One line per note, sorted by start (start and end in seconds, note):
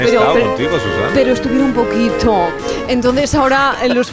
0.00 0.58 A3
0.00 0.59 C4
0.00 0.58 C5
0.00 0.28 F5
0.28 0.57 D#5
0.58 0.84 A#3
0.58 1.17 F4
0.58 1.72 A#4
0.58 1.16 C#5
0.84 1.13 G#3
1.15 1.44 G3
1.15 2.33 D#4
1.15 1.45 D#5
1.46 1.72 D#3
1.46 1.75 C#5
1.72 2.01 G#3
1.72 2.88 G#4
1.72 2.28 C5
2.05 2.32 A#3
2.28 2.61 C#4
2.28 2.59 F4
2.28 2.57 A#4
2.59 2.90 A#3
2.59 2.88 C#4
2.59 2.75 C5
2.75 2.89 C#5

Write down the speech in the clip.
pero. pero contigo. Pero estuvieron un poquito. Entonces ahora eh, los